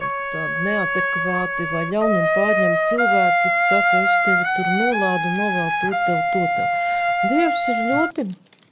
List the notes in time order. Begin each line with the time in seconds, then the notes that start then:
0.00 C#5
2.00 D#5
2.97 F5
4.44 F#5
4.92 G#5
5.91 F5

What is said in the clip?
tādi neadekvāti vai ļaunumu pārņemti cilvēki saka, es tevi tur nolādu novēlu to tev, to tev. Dievs ir ļoti